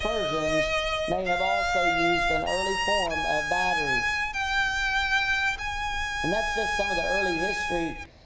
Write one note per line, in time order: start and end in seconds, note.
0.00 1.21 D#5
1.25 2.45 F5
2.45 3.07 A#5
3.10 4.33 G#5
4.33 5.57 G5
5.58 8.05 G#5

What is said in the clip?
Persians may have also used an early form of batteries. And that's just some of the early history